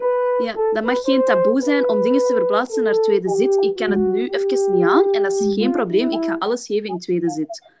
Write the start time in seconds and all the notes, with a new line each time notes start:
0.00 B4
0.55 A4
0.83 B4
1.04 C5
1.59 B4
2.69 A4
3.24 G4
3.75 F#4
4.28 G4
5.59 F4
5.89 E4